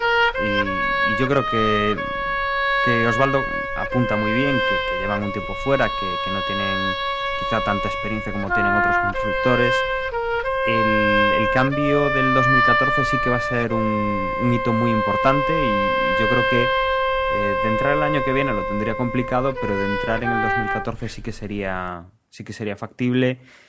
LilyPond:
\new Staff \with { instrumentName = "oboe" } { \time 4/4 \tempo 4 = 92 ais'8 c''8 cis''4 dis''4 cis''4~ | cis''2 c''2 | cis''1~ | cis''4 f'4 c''4. ais'8 |
c''2 d''2~ | d''4 c''2.~ | c''1~ | c''2 b'4 g'4 | }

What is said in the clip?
Y, yo creo que, que Osvaldo apunta muy bien, que, llevan un tiempo fuera, que, no tienen quizá tanta experiencia como tienen otros constructores. El, cambio del 2014 sí que va a ser un, hito muy importante y yo creo que eh, de entrar el año que viene lo tendría complicado, pero de entrar en el 2014 sí que sería, sí que sería factible